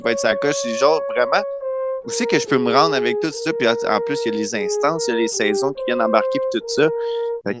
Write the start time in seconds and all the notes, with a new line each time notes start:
0.00 C#5
1.60 C5
2.04 A#4
2.45 G#4
3.30 A#4
4.51 G#4
4.91 A#4
5.32 G4
5.75 C5
6.60 A#4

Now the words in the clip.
va être sa coche. C'est genre vraiment, où c'est que je peux me rendre avec tout ça? Puis en plus, il y a les instances, il y a les saisons qui viennent embarquer, puis tout ça. Fait mm.